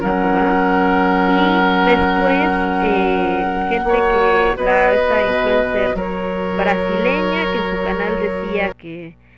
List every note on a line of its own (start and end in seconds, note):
0.00 3.84 F#3
0.00 3.85 C#4
0.00 3.84 A#4
0.00 4.56 F#5
3.84 4.53 A#3
3.84 8.72 F#4
3.84 4.56 C#5
4.56 5.24 B3
4.56 5.96 B4
4.56 5.98 D#5
5.24 5.94 B2
5.94 8.72 F#3
5.94 8.72 A#4
5.94 8.72 C#5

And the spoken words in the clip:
mató, ¿verdad? Y después eh, gente que la esta influencer brasileña que en su canal decía que